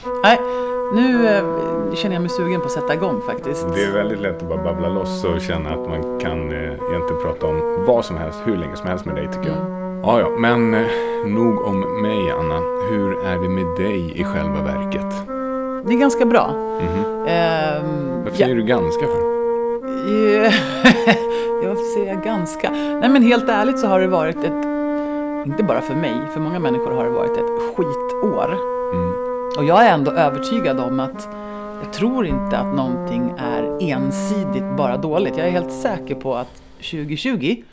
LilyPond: \new Staff \with { instrumentName = "bassoon" } { \time 4/4 \tempo 4 = 53 b4 e4 b4 e4 | fis4 b,4 b8 ais8 gis4 | fis4 ais4 b2~ | b8 g4 c'8 ais8 a4 f8~ |
f8 ais4 c'4 ais4 dis'8 | d'8 c'4 d'4 dis'4 ais8~ | ais8 b2 c'4 gis8~ | gis8 g8 f8 d8 g4 c4 | }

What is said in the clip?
Nej, nu eh, känner jag mig sugen på att sätta igång faktiskt. Det är väldigt lätt att bara babbla loss och känna att man kan eh, egentligen prata om vad som helst, hur länge som helst med dig tycker jag. Ja, ja, men eh, nog om mig, Anna. Hur är det med dig i själva verket? Det är ganska bra. Mhm. Ehm, Varför ja- säger du ganska för? Ja, varför säger jag ganska? Nej men helt ärligt så har det varit ett, inte bara för mig, för många människor har det varit ett skitår. Mm. Och jag är ändå övertygad om att jag tror inte att någonting är ensidigt bara dåligt. Jag är helt säker på att 2020